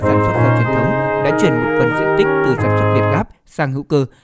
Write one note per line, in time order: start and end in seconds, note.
0.00 0.31 G#2
0.00 0.34 C4
0.00 0.62 D#4
0.00 1.28 C5
0.34 0.66 A#2
0.34 0.65 C#4
0.62 0.95 C3
0.62 1.60 D#4
0.62 1.92 G#4
0.95 1.28 C#3
1.28 2.57 D#3
1.28 2.57 A#4
1.60 1.90 A#3
1.90 2.22 D#4
1.90 2.56 G4
2.23 2.55 C#4
2.56 3.22 G#2
2.56 3.22 C4
2.56 3.21 D#4
2.56 3.22 G#4